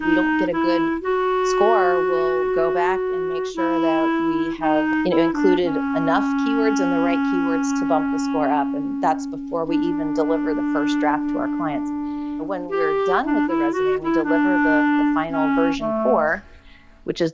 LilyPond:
\new Staff \with { instrumentName = "clarinet" } { \time 4/4 \tempo 4 = 118 dis'4 e'4 fis'2~ | fis'2. e'4~ | e'4 dis'4 e'8 d'8 cis'4~ | cis'1~ |
cis'2. d'4~ | d'1~ | d'4 g'4 d'8 e'8 fis'8 e'8 | d'2 cis'4 a4 | }